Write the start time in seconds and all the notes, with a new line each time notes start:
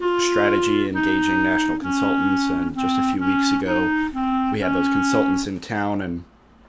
0.00 F4
0.92 D#4
1.80 C#4
2.74 C4
3.17 C#4
3.64 D#4
4.12 C4
4.58 C#4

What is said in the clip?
strategy, engaging national consultants. And just a few weeks ago, we had those consultants in town and